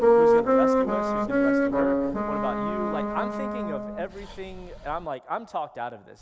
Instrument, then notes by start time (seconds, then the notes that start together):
bassoon
0.00 A#3
0.45 C4
0.86 G#3
1.27 C#4
1.71 C#3
2.13 G#3